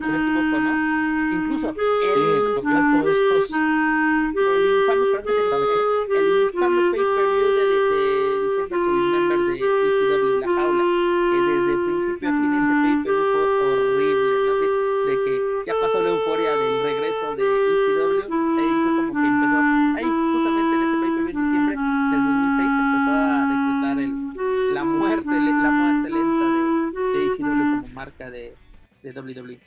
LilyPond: \new Staff \with { instrumentName = "clarinet" } { \time 4/4 \tempo 4 = 69 dis'2 gis'4 d'8 g'8 | dis'4 g'4 gis'4 g'8 f'8 | g'2 f'4 g'4 | f'2 d'4 g'4~ |
g'2 a'2 | g'4 e'4 d'4 e'4~ | e'8 d'8 cis'2. | fis'8 e'8 d'4 e'4 fis'8 d'8 | }